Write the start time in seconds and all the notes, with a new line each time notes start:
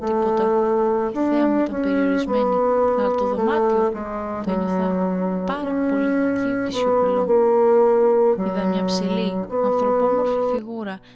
0.00 A3
1.13 D4
1.70 C#4
2.26 B3
3.35 A3
3.93 G#3
4.44 F#3
5.61 C#4
6.72 B3
7.26 A#3
8.36 F#3
9.48 B3